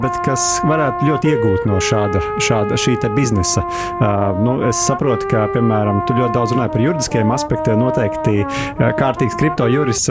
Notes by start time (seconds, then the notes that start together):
0.00 F4
1.23 A#4
1.67 G#4
3.33 F4
4.16 D#4
4.59 F4
5.01 G4
5.83 F4
6.66 D#4
7.08 D4
7.50 D#4
8.34 C#4
8.75 D#4
9.16 F4
9.59 G4